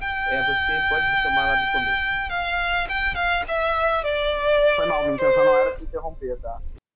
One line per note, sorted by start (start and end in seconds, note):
0.00 2.29 G5
2.29 2.87 F5
2.88 3.14 G5
3.14 3.43 F5
3.47 4.03 E5
4.03 5.18 D5
5.18 5.75 C5